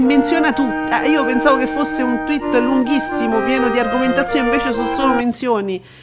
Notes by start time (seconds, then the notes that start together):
0.00 A#3 D4 A#4 F5
0.48 D#4 G5
0.98 D#3
1.90 D#4
2.38 D4 F4 A#5
2.84 D#4 G5
3.07 D4 F4
3.30 C4 G4 D#5
3.55 A#3
3.78 G#3 C5 F5
4.03 F3
4.27 A#3 A#4 D5
4.72 E4 C5 G5
4.97 C4 A#4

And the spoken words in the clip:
menziona tutto. Eh, io pensavo che fosse un tweet lunghissimo, pieno di argomentazioni, invece sono solo menzioni.